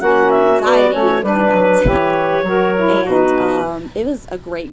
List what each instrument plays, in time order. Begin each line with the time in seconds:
0.00 bassoon A#3, saxophone C#4, clarinet F#4 F#5
0.30 clarinet E5
0.63 bassoon B3, saxophone B3, clarinet D5
0.91 bassoon A3, saxophone C#4, clarinet C#5
1.22 bassoon G3, saxophone D4, clarinet B4
1.53 bassoon F#3
1.83 bassoon E3, saxophone G4, clarinet C#5
2.43 bassoon F#3, saxophone F#4, clarinet A#4
2.75 saxophone E4
3.03 bassoon B2, saxophone D#4, clarinet F#4
3.09 clarinet B4